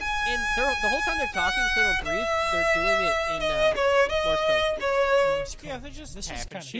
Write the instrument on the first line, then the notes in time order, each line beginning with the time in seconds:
violin
0.00 G#5
1.33 F#5
2.05 E5
3.39 D#5
3.76 C#5
4.08 D#5
4.80 C#5